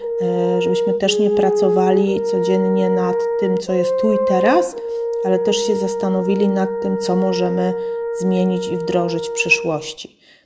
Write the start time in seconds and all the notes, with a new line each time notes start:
0.00 A#4
1.03 G#4
2.06 A#4
3.66 C5
4.73 A#4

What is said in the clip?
e, żebyśmy też nie pracowali codziennie nad tym, co jest tu i teraz, ale też się zastanowili nad tym, co możemy zmienić i wdrożyć w przyszłości.